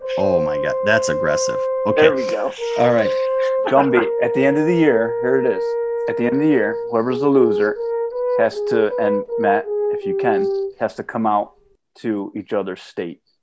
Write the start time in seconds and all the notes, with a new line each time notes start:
0.00 C5
2.58 A#4
2.95 C5
3.71 A#4
7.06 G#4
7.75 A#4
8.11 B4
8.52 G#4
8.88 B4
9.28 A#4
9.63 G#4
10.00 G4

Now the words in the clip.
Oh my god, that's aggressive. Okay, There we go. all right. Gumby, at the end of the year, here it is. At the end of the year, whoever's the loser has to, and Matt, if you can, has to come out to each other's state.